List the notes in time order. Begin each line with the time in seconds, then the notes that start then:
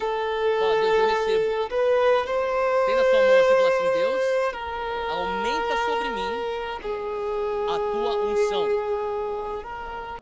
0.00 A4
1.70 B4
2.26 C5
4.53 A#4
6.82 G#4
9.63 A#4